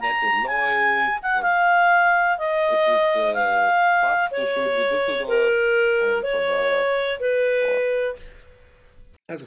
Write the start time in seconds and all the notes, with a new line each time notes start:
0.00 A#5
0.47 G#5
1.22 F#5
1.42 F5
2.38 D#5
3.34 F5
4.30 C#5
5.27 A#4
6.22 C#5
7.19 B4